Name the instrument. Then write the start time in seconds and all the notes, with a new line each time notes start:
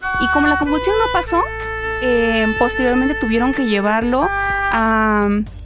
oboe
0.01 F#4
0.65 B4
1.26 A4
4.20 G4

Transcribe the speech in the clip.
y como la convulsión no pasó, eh, posteriormente tuvieron que llevarlo a,